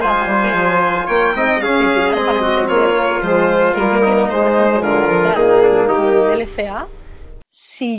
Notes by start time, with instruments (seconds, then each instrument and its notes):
0.00 bassoon G#3, trombone F4, trumpet C5, violin G#5
0.26 bassoon G3
0.53 bassoon F3
1.05 bassoon A#3, trumpet C#5, violin G5
1.34 bassoon C4, trombone D#4, trumpet D#5
1.60 trombone C#4, bassoon C#4, trumpet G#4, violin F5
2.12 bassoon G#3, trombone C4, violin D#5
2.41 trumpet F#4
2.67 bassoon A#3, trumpet F4, violin C#5
2.94 trombone A#3
3.21 bassoon F3, trombone G#3, violin C5
3.73 bassoon G3, trombone A#3, violin A#4
4.01 trumpet D#4
4.29 trombone G#3, bassoon G#3, violin C5
4.81 bassoon D3, trumpet F4, violin A#4
5.05 trombone F3
5.33 bassoon A#2, trombone A#3, trumpet D#4, violin G#4
5.62 trumpet D4
5.88 bassoon D#3, trumpet D#4, violin G4